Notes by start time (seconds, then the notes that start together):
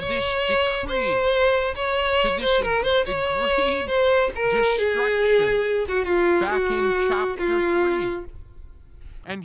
0.00 C#5
0.88 C5
1.75 C#5
2.41 C5
2.62 A#4
2.83 C5
3.05 C#5
3.87 C5
4.35 A#4
4.78 G#4
5.88 F#4
6.05 F4
6.50 F#4
7.38 F4